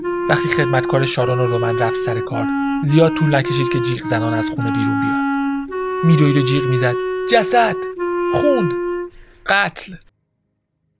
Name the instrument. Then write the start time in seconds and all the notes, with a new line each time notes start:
clarinet
0.00 F4
1.17 F#4
2.29 C#4
2.85 D#4
3.40 F4
3.98 D#4
4.54 C#4
5.68 F#4
7.96 F4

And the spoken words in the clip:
وقتی خدمتکار شارون و رومن رفت سر کار زیاد طول نکشید که جیغ زنان از خونه بیرون بیاد. میدوید و جیغ می‌زد. جسد! خون! قتل!